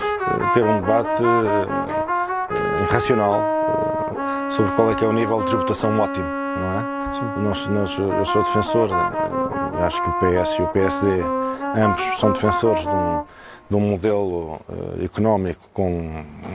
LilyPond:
\new Staff \with { instrumentName = "trombone" } { \time 4/4 \tempo 4 = 145 gis'8 fis'8 f'8 dis'8 cis'8 dis'8 f'8 dis'8 | cis'8 dis'8 f'8 fis'8 gis'2 | dis'2 cis'2~ | cis'4 c'4 cis'2~ |
cis'2.~ cis'8 dis'8 | f'4 dis'8 f'8 dis'8 c'8 cis'8 dis'8 | f'4 dis'4 cis'4 c'4 | cis'8 f'8 fis'8 c'8 f'8 dis'8 d'4 | }